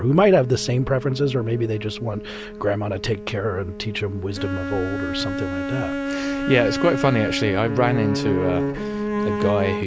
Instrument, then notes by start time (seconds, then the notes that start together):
cello
0.00 G#3
4.36 C#4
7.65 C#3
8.77 G#3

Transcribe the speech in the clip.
who might have the same preferences, or maybe they just want grandma to take care and teach them wisdom of old, or something like that. Yeah, it's quite funny actually. I ran into. Uh, a guy who